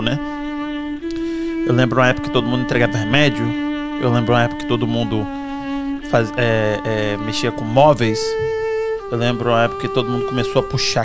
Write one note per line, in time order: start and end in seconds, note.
0.00 1.00 D4
1.01 2.00 E4
2.00 5.00 D4
5.00 6.00 C#4
6.01 8.00 D4
8.00 8.99 A4
8.99 10.99 G4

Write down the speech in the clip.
né? Eu lembro uma época que todo mundo entregava remédio. Eu lembro uma época que todo mundo faz, é, é, mexia com móveis. Eu lembro uma época que todo mundo começou a puxar